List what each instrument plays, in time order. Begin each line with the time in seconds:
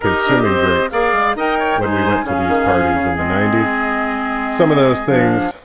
0.00 bassoon D#4, clarinet G4, oboe A#4, flute D#5
0.26 bassoon D4
0.44 bassoon C4, oboe C5
0.90 bassoon A#3, clarinet G#4, oboe D5, flute F5
1.12 bassoon G#3
1.35 bassoon D#4, clarinet A#4, oboe D#5, flute G5
1.58 oboe C#5
1.80 bassoon G#3, clarinet D#4, oboe C5, flute G#5
2.24 bassoon C#3, clarinet C#4, oboe G#4, flute F5
2.48 bassoon D#3
2.70 bassoon F3
2.93 bassoon C#3
3.15 bassoon G#3, clarinet C4, flute D#5
5.07 bassoon F3, clarinet D4, flute F5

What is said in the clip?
consuming drinks when we went to these parties in the 90s. Some of those things